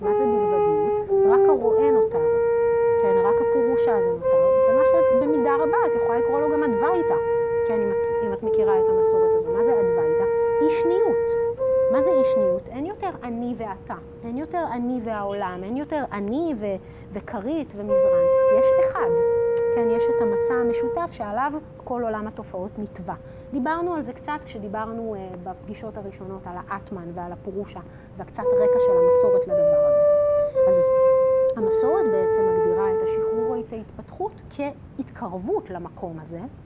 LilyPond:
\new Staff \with { instrumentName = "horn" } { \time 4/4 \tempo 4 = 57 gis'4 g'8 a'8 ais'2 | c''4 ais'2. | a'4 ais'2 c''4 | ais'1~ |
ais'4 c''4 ais'2 | c''1~ | c''2. b'4 | d''4 c''4 a'2 | }